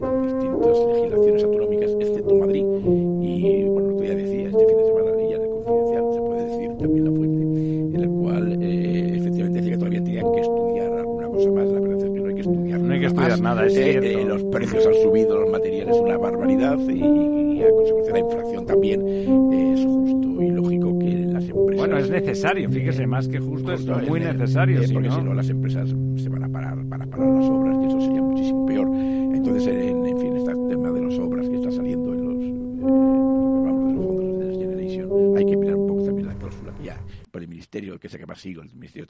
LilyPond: \new Staff \with { instrumentName = "tuba" } { \time 4/4 \tempo 4 = 53 c'8 ais8 gis4 g8 f8 g4 | a4 ais4 dis4 f4~ | f4 ais4 g4 f4 | g4 a4 ais8 c'8 d'8 a8 |
ais8 g8 c'4 f4 g4 | c1 | c'2 b2~ | b4 c'4 fis4 g4 | }